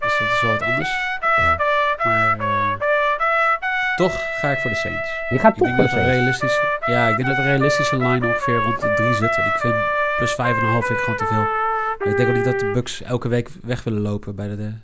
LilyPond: \new Staff \with { instrumentName = "trumpet" } { \time 4/4 \tempo 4 = 150 d''4. e''8 fis''4 e''4 | d''4 e''4 cis''4 d''4 | e''4 fis''4 e''2~ | e''2 fis''2 |
d''4 e''4 fis''4 d''4 | e''8 d''8 cis''4 d''4 e''4 | d''2 c''4 b'4 | a'2 g'2 | }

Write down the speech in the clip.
Dus dat is wel wat anders. Ja. Maar eh, toch ga ik voor de Saints. Je gaat Ik toch denk voor dat de realistische, ja, ik denk dat een realistische line ongeveer rond de 3 zit. En ik vind plus 5,5 vind ik gewoon te veel. Maar ik denk ook niet dat de Bucks elke week weg willen lopen bij de,